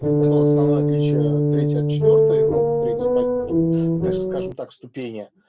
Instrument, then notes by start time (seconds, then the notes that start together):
tuba
0.01 D3
1.99 A3
2.50 A#3
2.98 B3
3.50 E3
4.00 F#3